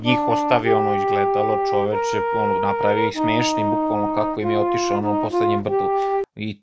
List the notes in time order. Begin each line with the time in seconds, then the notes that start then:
0.00 D4
0.62 G4
1.91 A#4
3.12 D#4
4.38 F4
5.00 D#4
5.29 F4
5.66 G4